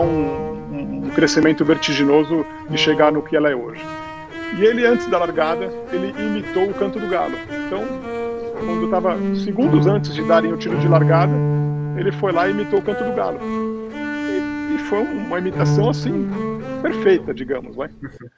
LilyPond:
\new Staff \with { instrumentName = "double bass" } { \time 4/4 \tempo 4 = 112 dis2 d'4 dis'4~ | dis'4 dis2 dis'4 | e'4 f'4 ais4 c'8 d'8 | e'8 c'8 f'8 e'8 d'8 c'8 ais4 |
a4 g4 d4 a4 | d2. d'4 | b4 a4 d'2~ | d'4 d4 g8 a8 c'8 a8 | }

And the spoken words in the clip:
um, um crescimento vertiginoso e chegar no que ela é hoje. E ele, antes da largada, ele imitou o canto do galo. Então, quando estava segundos antes de darem o tiro de largada, ele foi lá e imitou o canto do galo. E, foi uma imitação assim perfeita, digamos, vai.